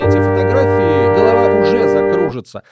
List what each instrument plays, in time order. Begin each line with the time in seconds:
0.00 tuba G2, trombone A#3, horn D4, trumpet G4
1.18 tuba G3